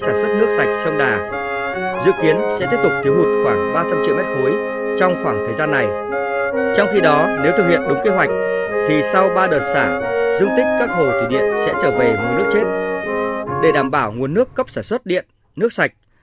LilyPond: <<
  \new Staff \with { instrumentName = "trumpet" } { \time 4/4 \tempo 4 = 138 dis''2. f''4 | fis''8 gis''4 fis''8 f''4 dis''4~ | dis''1~ | dis''2 f''4 fis''4 |
gis''4 f''4 fis''8 f''8 dis''4~ | dis''2 f''4 fis''4 | gis''4 f''4 dis''4 f''4~ | f''4 dis''2 cis''4 | }
  \new Staff \with { instrumentName = "horn" } { \time 4/4 c''2. cis''4~ | cis''4 c''4 gis'2~ | gis'1~ | gis'4 c''4 cis''2 |
dis''4 cis''2. | c''2 cis''2 | dis''4 cis''4 c''8 ais'8 gis'4 | ais'2 gis'2 | }
  \new Staff \with { instrumentName = "trombone" } { \time 4/4 gis'1 | fis'8 f'8 dis'4 cis'4 c'4~ | c'1~ | c'4 gis'2 ais'4 |
gis'2 fis'8 gis'8 ais'4 | gis'2. ais'4 | dis'4 f'8 g'8 gis'8 fis'8 f'8 dis'8 | cis'2 c'4 f'4 | }
  \new Staff \with { instrumentName = "tuba" } { \time 4/4 gis2. cis'4 | fis4 gis4 cis4 gis4~ | gis1~ | gis2 cis'4 c'8 ais8 |
c'4 cis'8 c'8 ais8 gis8 fis4 | gis2 cis'8 c'8 ais4 | c'4 cis'4 gis4 cis'8 c'8 | ais8 gis8 fis4 gis4 cis4 | }
>>